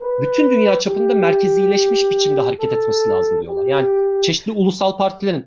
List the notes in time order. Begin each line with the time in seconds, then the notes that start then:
0.00 B4
0.85 G4
2.58 A4
3.47 G4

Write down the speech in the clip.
bütün dünya çapında merkezileşmiş biçimde hareket etmesi lazım diyorlar. Yani çeşitli ulusal partilerin,